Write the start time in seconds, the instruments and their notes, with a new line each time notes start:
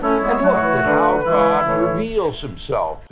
0.00 bassoon A3, clarinet C#4, oboe E4, flute C#5
0.21 bassoon G#3, clarinet B3
0.38 bassoon F#3, clarinet A3, oboe F#4
0.60 bassoon E3
0.84 bassoon D3, flute B4
1.24 bassoon E3, clarinet G#3, oboe E4
1.61 bassoon A2, clarinet E3, flute C#5